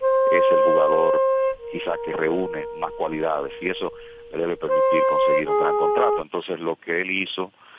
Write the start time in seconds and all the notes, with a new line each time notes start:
0.00 C5
1.55 A#4
4.66 C5
5.42 G#4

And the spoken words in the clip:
es el jugador quizás que reúne más cualidades y eso le debe permitir conseguir un gran contrato. Entonces lo que él hizo